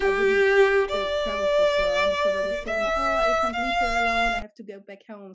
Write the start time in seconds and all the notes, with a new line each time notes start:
0.00 G4
0.88 D5
2.66 E5
3.53 F5